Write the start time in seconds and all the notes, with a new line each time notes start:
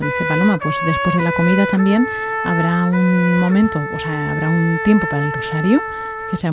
0.01 B4
0.60 C#5
1.18 B4
1.77 A4
2.92 B4
3.50 A4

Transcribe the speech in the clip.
dice Paloma, pues después de la comida también habrá un momento, o sea, habrá un tiempo para el rosario, que sea